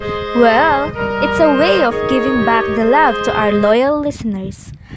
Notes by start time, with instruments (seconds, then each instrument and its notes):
0.00 bassoon G#3, clarinet G#4, oboe C5, flute D#5
0.94 bassoon G3, oboe A#4, clarinet A#4
1.42 oboe C5
1.87 bassoon D#3, clarinet G#4, oboe C#5
2.37 clarinet G4
2.79 bassoon G#3, clarinet G#4, oboe C5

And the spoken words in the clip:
Well, it's a way of giving back the love to our loyal listeners.